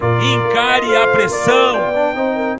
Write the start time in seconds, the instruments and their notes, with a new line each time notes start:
0.00 tuba A#2, trombone F4, horn A#4, trumpet D5
0.43 tuba A#3
0.66 trumpet D#5
0.85 tuba A3, horn C5, trumpet F5
1.27 tuba A#3, horn A#4, trumpet D5
1.71 tuba B3, horn D5, trumpet G5
1.94 trombone D4
2.15 tuba C4, trombone D#4, horn C5
2.35 horn A#4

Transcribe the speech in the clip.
Encare a pressão.